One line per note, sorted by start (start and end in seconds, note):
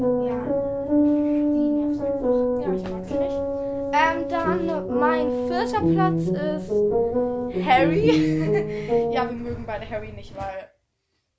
0.00 0.44 B3
0.46 0.87 C#4
0.87 1.99 D4
1.99 2.21 C#4
2.22 2.65 B3
2.65 3.09 F#3
3.10 4.43 C#4
4.44 4.88 F#3
4.88 5.77 B3
5.80 6.24 E3
6.25 6.68 F#3
6.68 6.90 G#3
6.91 7.12 A#3
7.12 7.54 B3
7.54 7.76 F#3
7.76 7.99 E3
8.01 8.45 D#3
8.45 8.88 G#3
8.88 9.32 A#3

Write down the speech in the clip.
und- Ja. Die nervt einfach. Ja, ich mag sie nicht. Ähm, dann mein vierter Platz ist Harry. ja, wir mögen beide Harry nicht, weil.